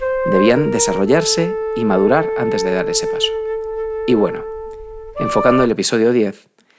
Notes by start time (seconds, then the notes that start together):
0.00 C5
0.52 A#4
1.02 A4
5.15 D5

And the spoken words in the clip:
debían desarrollarse y madurar antes de dar ese paso. Y bueno, enfocando el episodio 10,